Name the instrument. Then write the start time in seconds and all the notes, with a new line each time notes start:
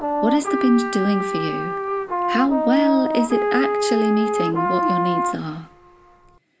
trombone
0.00 D4
0.44 G4
2.08 F4
2.49 D#4
3.30 G#4
4.55 F4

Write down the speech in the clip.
What is the binge doing for you? How well is it actually meeting what your needs are?